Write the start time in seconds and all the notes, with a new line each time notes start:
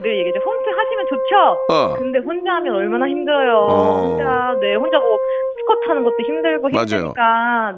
0.00 C5
2.23 F4
3.34 A#4
4.44 C5
5.55 A#4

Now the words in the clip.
늘 얘기하죠. 홈트 하시면 좋죠. 어. 근데 혼자 하면 얼마나 힘들어요. 어. 혼자, 네, 혼자 뭐 스쿼트 하는 것도 힘들고. 힘드니까,